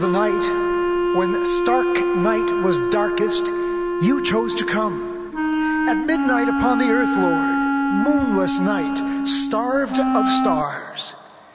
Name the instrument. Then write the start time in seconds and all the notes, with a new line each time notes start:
clarinet
0.00 F4
5.32 D#4
6.06 C#4
9.87 C4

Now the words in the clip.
the night, when stark night was darkest, you chose to come. At midnight upon the earth, Lord, moonless night, starved of stars.